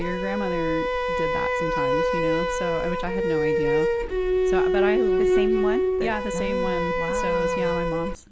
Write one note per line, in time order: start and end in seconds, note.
0.00 3.05 B4
3.06 4.08 A#4
4.09 6.10 F#4
6.10 8.13 B4